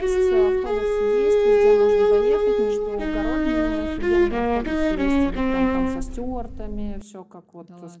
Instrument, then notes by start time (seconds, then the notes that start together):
viola
0.00 F#4
0.65 G#4
2.98 D#4
4.01 F4
4.31 A#3
4.65 D#4
4.97 C#4
5.35 C4